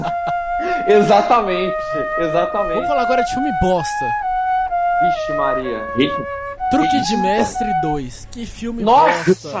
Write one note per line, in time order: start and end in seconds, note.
0.00 1.40 F5
1.40 2.80 D#5
2.80 3.26 F5
3.26 3.73 F#5
3.76 4.21 G#5
4.21 4.68 F#5
4.69 5.15 F5
5.15 5.62 D#5
5.62 6.56 C#5
6.56 7.02 F#5
7.02 7.49 G#5
7.52 7.99 F#5